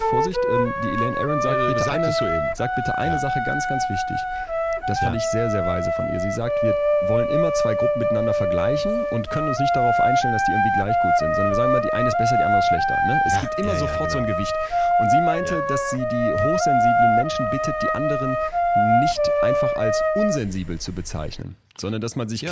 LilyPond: \new Staff \with { instrumentName = "flute" } { \time 4/4 \tempo 4 = 94 a'8 b'8 cis''4 d''4 e''4 | fis''2. e''8 fis''16 g''16 | e''2 d''2~ | d''2~ d''8 dis''8 f''4 |
g''4 f''8 dis''8 d''8 dis''8 f''4 | g''4 dis''2 f''4 | cis''4 dis''4 f''4 dis''4~ | dis''4 f''4 d''4 dis''4 | }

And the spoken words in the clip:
Vorsicht, ähm, die Elaine Aaron sagt Ja, bitte eine, sagt bitte eine Ja. Sache ganz, ganz wichtig. Das fand Ja. ich sehr, sehr weise von ihr. Sie sagt, wir wollen immer zwei Gruppen miteinander vergleichen und können uns nicht darauf einstellen, dass die irgendwie gleich gut sind, sondern wir sagen immer, die eine ist besser, die andere ist schlechter. Ne? Es Ja, gibt immer ja, ja, sofort so ein genau. Gewicht. Und sie meinte, dass sie die hochsensiblen Menschen bittet, die anderen nicht einfach als unsensibel zu bezeichnen, sondern dass man sich Ja.